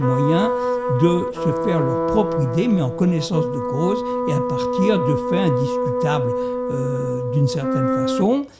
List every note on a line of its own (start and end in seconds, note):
0.00 1.31 B3
1.34 3.29 E3
3.29 7.58 B3
7.59 8.25 C4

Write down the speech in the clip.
moyens de se faire leur propre idée, mais en connaissance de cause, et à partir de faits indiscutables euh, d'une certaine façon.